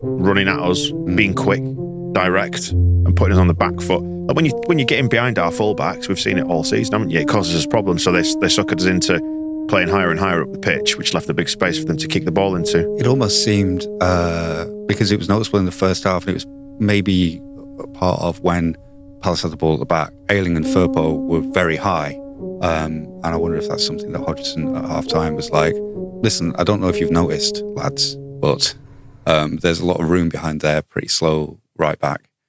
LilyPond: \new Staff \with { instrumentName = "tuba" } { \time 4/4 \tempo 4 = 67 c8 d8 e8 c8 f4 f,4 | f4 ais4 b4 c'4 | d'4 dis'2 g4 | gis4 dis4 gis2~ |
gis4 cis'2.~ | cis'2. c'4 | cis'4 fis4 gis4 cis'8 c'8 | ais8 gis8 fis4 gis4 cis4 | }